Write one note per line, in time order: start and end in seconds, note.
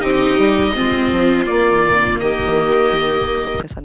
0.00 0.38 C4
0.00 0.73 D#4
0.00 0.72 G4
0.00 1.45 D#5
0.38 0.74 G3
0.74 1.11 G#3
0.74 1.45 C4
0.74 2.20 F4
1.11 1.47 F3
1.45 3.62 A#3
1.45 1.84 A#3
1.45 2.18 D5
1.84 2.19 A#2
2.19 3.63 D#3
2.19 3.63 G4
2.19 3.63 D#5